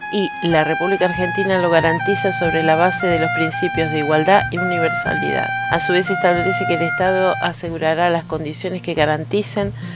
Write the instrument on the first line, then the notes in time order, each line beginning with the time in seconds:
trumpet
0.00 G#5
0.50 G5
0.98 G#5
1.50 A#5
1.99 G5
2.99 F5
3.51 G5
4.55 F5
5.05 G5
6.05 F5
7.04 G5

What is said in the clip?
y la República Argentina lo garantiza sobre la base de los principios de igualdad y universalidad. A su vez establece que el Estado asegurará las condiciones que garanticen